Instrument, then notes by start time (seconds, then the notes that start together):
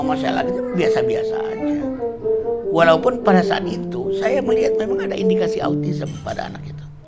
tuba
0.00 C4
0.40 B3
0.79 A3
1.59 D4
1.80 C4
1.99 A#3
2.22 A3
2.43 A#3
2.63 G3
2.81 C4
3.00 A#3
3.22 A3
3.42 G3
3.61 F3
4.02 G3
4.45 A3
4.85 G3
5.20 A3
5.61 D3